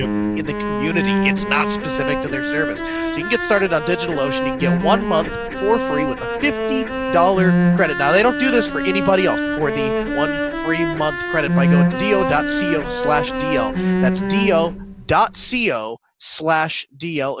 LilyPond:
\new Staff \with { instrumentName = "cello" } { \time 4/4 \tempo 4 = 131 gis,4 gis4 g4 gis4 | c'4 d'4 e'4 f'4 | ais4 c'4 f8 g8 gis8 ais8 | c'4. ais8 a4 c'4 |
f4 f'4 d'4 cis'4 | d'4 a4 d'4 e'4 | f'4 f4 c'4 d'4 | b4 c'4 fis4 g4 | }